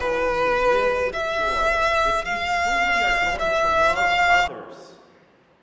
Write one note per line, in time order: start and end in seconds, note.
0.00 1.12 B4
1.12 2.24 E5
2.24 3.38 F5
3.39 3.95 E5
3.95 4.48 F5